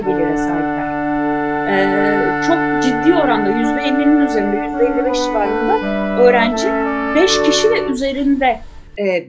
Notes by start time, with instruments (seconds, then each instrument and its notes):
0.00 bassoon D3, clarinet D4, oboe A4, flute F#5
3.60 bassoon D4
4.72 bassoon C#4
5.05 bassoon B3, oboe B4
5.42 bassoon A3
5.80 bassoon G3, flute E5
6.50 bassoon A3, clarinet C#4, oboe A4
6.84 flute D5
7.24 bassoon D3, clarinet F#4